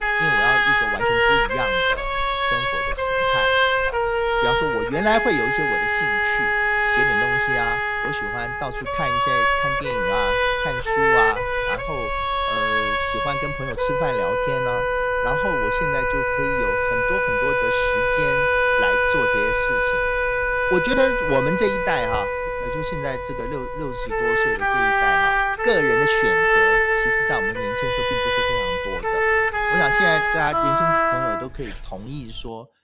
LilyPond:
\new Staff \with { instrumentName = "oboe" } { \time 4/4 \tempo 4 = 61 gis'4 ais'8 c''8 cis''4 c''4 | ais'4 gis'2.~ | gis'4 cis''4 b'4 a'8 b'8 | cis''2 b'2~ |
b'1~ | b'1~ | b'8 a'8 g'4 a'2 | b'4. a'8 gis'4 e'4 | }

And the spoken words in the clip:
因为我要一个完全不一样的生活的形态啊。比方说，我原来会有一些我的兴趣，写点东西啊，我喜欢到处看一些看电影啊，看书啊，然后呃，喜欢跟朋友吃饭聊天啊，然后我现在就可以有很多很多的时间来做这些事情。我觉得我们这一代哈，呃，就现在这个六六十多岁的这一代哈，个人的选择，其实在我们年轻的时候并不是非常多的。我想现在大家年轻朋友也都可以同意说。